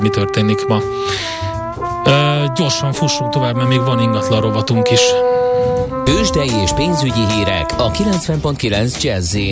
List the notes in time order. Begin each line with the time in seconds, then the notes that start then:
0.00 G4
1.18 E4
1.80 F4
2.35 E4
2.95 D4
3.51 C4
4.73 B3
5.88 C4
6.50 D4
7.07 E4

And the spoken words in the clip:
mi történik ma. Ö, gyorsan fussunk tovább, mert még van ingatlan rovatunk is. Tőzsdei és pénzügyi hírek a 90.9 jazz